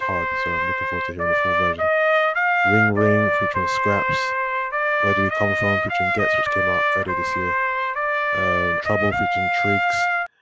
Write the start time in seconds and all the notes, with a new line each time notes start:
0.00 C5
1.18 D5
1.78 D#5
2.34 F5
2.95 D5
3.54 C5
4.71 D5
5.30 D#5
5.89 F5
6.18 D#5
6.45 D5
7.07 C5
7.94 D5
8.84 D#5
9.11 F5